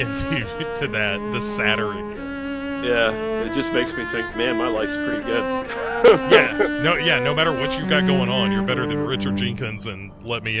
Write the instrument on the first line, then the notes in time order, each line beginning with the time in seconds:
cello
0.00 C#4
0.41 A#3
0.85 G#3
2.16 C#4
3.04 A3
3.46 E4
3.90 F4
4.32 E4
4.79 D4
5.22 C4
5.65 A#3
6.06 C4
6.49 D4
6.96 B3
7.40 C4
7.82 F#3
8.27 G3
8.68 D3
9.12 G2